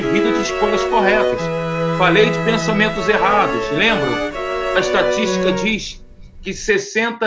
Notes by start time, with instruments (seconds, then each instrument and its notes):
0.00 cello C#4, viola E4, violin G#4 E5
0.23 cello B3
0.44 cello A#3, viola F#4, violin C#5
0.89 cello B3, violin B4 D#5
1.36 cello E3, viola G#4, violin E5
2.95 cello A3, viola A4, violin C#5
3.20 cello B3
3.39 cello C#4
3.64 cello A3
3.84 cello D4, violin D5 F#5
4.10 viola G#4
4.30 cello A#3, viola F#4, violin C#5 E5
4.78 cello B3, violin D5
5.00 violin B4
5.21 cello F#3, violin C#5
5.48 violin A#4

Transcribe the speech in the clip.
vida de escolhas corretas. Falei de pensamentos errados. Lembram? A estatística diz que 60,